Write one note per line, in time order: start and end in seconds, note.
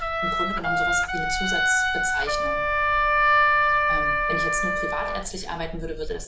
0.00 0.59 E5
0.62 1.07 F5
1.07 2.26 F#5
2.26 5.23 D5